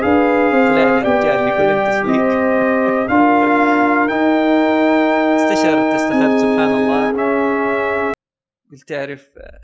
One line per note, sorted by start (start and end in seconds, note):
0.00 0.50 D4
0.00 1.02 G#4
0.00 0.51 B4
0.00 1.03 F5
0.50 1.01 C4
0.50 1.01 C5
1.01 1.56 B3
1.01 3.06 G4
1.01 2.03 D5
1.01 2.05 G5
1.57 2.05 G3
2.05 3.07 C4
2.05 3.09 C5
2.05 3.08 D#5
3.08 4.10 D4
3.08 4.08 F4
3.08 6.13 A#4
3.08 4.08 F5
4.08 7.13 D#4
4.08 6.11 D#4
4.08 6.10 G5
6.10 7.13 C4
6.10 8.14 G#4
6.10 7.12 G#5
7.13 8.14 C#4
7.13 8.14 E5